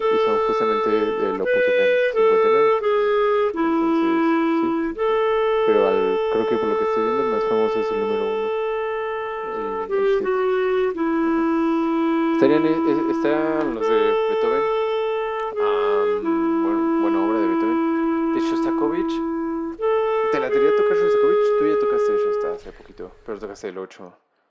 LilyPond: \new Staff \with { instrumentName = "clarinet" } { \time 4/4 \tempo 4 = 85 a'2 b'4 a'4 | gis'4 e'2 a'4~ | a'1~ | a'2 g'8 fis'4 e'8~ |
e'2.~ e'8 a'8~ | a'2 gis'4 e'4~ | e'1 | a'4 gis'2. | }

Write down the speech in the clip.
Y son justamente del opus 59. Mm. Entonces, sí, son tres. Pero al, creo que por lo que estoy viendo, el más famoso es el número 1, O sea, el 7 el es el 7. el primerito. Estarían, e- e- están los de Beethoven. am, bueno, buena obra de Beethoven. De Shostakovich. ¿Te la quería tocar Shostakovich? Tú ya tocaste Shosta hace poquito, pero tocaste el 8.